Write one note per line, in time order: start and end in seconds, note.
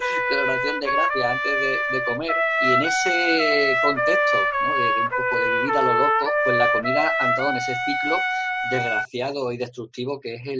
0.00 0.84 B4
0.84 1.09 C#5
1.09 2.22 D5
2.27 2.83 E5
2.83 3.38 F#5
3.38 3.95 E5
3.95 4.52 D5
4.52 5.08 C#5
5.11 5.67 B4
5.67 6.24 A4
6.25 6.82 D5
6.83 7.39 E5
7.39 9.05 F#5